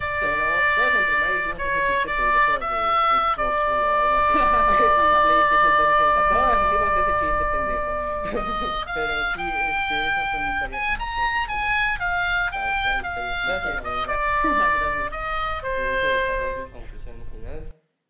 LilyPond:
\new Staff \with { instrumentName = "oboe" } { \time 4/4 \tempo 4 = 115 d''2. cis''4 | d''4 e''4. d''4.~ | d''1~ | d''1 |
dis''4 f''4 g''2~ | g''8 gis''8 ais''4 gis''4 f''4 | g''4 f''4. dis''8 d''4~ | d''4 dis''4 c''2 | }